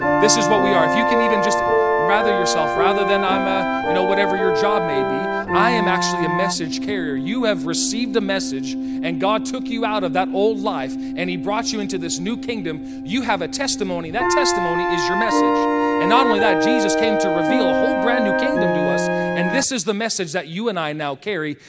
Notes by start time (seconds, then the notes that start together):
0.00 D4 F4 D5 A5
0.57 C4
1.08 A#3
1.67 A3
2.17 A#3 G5
2.74 G3
3.28 C4 E4 C5
3.83 A#3 D4
4.37 A3 E4
4.90 G3
5.46 F3 F4 A5
6.54 C4 E4 G5
14.18 F4 A5
15.26 D4 A#4 A#5
16.37 D#4 G5
17.46 C4 C5
18.53 F3 G#5